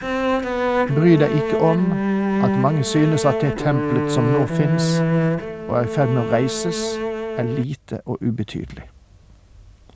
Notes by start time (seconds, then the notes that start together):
0.01 C4
0.43 B3
0.89 A3
1.78 G3
2.67 A3
3.58 D3
4.48 E3
5.40 A3